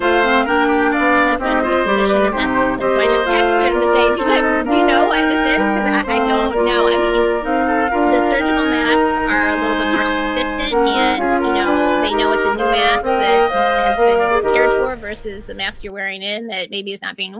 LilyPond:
<<
  \new Staff \with { instrumentName = "flute" } { \time 4/4 \tempo 4 = 129 f''4 g''4 f''4 dis''4 | d''4 c''4 dis''4 f''4 | d''4 c''8 dis''8 f''4 g''4~ | g''4 f''8 dis''8 d''2 |
f''2 g''8 gis''8 ais''4 | gis''2. fis''4 | f''8 fis''8 gis''4 ais''4 f''4 | g''4 f''2 dis''4 | }
  \new Staff \with { instrumentName = "oboe" } { \time 4/4 c''4 ais'8 g'8 d''4 g'8 c''8~ | c''8 b'8 g'4 c''2 | ais'4 a'4 ais'2~ | ais'4 c''4 ais'2~ |
ais'8 a'8 ais'2. | c''2. ais'4 | gis'8 ais'8 b'4 ais'4 c''8 d''8 | dis''2~ dis''8 d''8 ais'4 | }
  \new Staff \with { instrumentName = "clarinet" } { \time 4/4 f'8 c'8 d'2 dis'8 f'8 | g'4 dis'4 g'4 f'4~ | f'4 dis'4 f'4 dis'4~ | dis'8 d'8 c'4 f'2 |
dis'4 f'4 dis'2~ | dis'2. cis'8 dis'8 | f'2 g'4 gis'4 | ais'4 c''4 ais'8. gis'16 g'4 | }
  \new Staff \with { instrumentName = "bassoon" } { \time 4/4 a4 ais4 b4 c'4 | g4 c4 c'8 ais8 a4 | ais4 c'4 d'4 dis'4 | g4 a4 ais2 |
c'4 d'4 dis'4 dis4 | gis2. ais8 c'8 | cis'4 d'4 dis'4 gis4 | c'8 ais8 gis4 ais4 dis4 | }
>>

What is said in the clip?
my husband is a physician in that system. So I just texted him to say, do you have, do you know why this is? Cause I, I don't know. I mean, the surgical masks are a little bit more consistent and, you know, they know it's a new mask that has been cared for versus the mask you're wearing in that maybe is not being